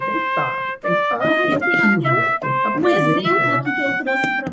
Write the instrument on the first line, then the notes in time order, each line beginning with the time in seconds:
trumpet
0.00 C5
0.83 D5
1.19 D#5
1.60 F5
2.03 E5
2.42 C5
2.83 D5
3.23 E5
3.64 F#5
4.05 G5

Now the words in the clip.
tem que estar, tá, tem que estar. Tá ah, eu tenho até um, tá presente, exemplo né? aqui que eu trouxe para